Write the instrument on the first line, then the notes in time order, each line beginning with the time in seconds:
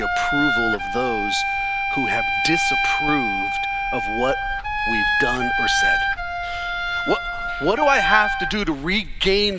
oboe
0.00 F5
0.78 G5
4.63 G#5
5.39 G5
6.16 F5
7.75 G5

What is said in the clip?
approval of those who have disapproved of what we've done or said? What, what do I have to do to regain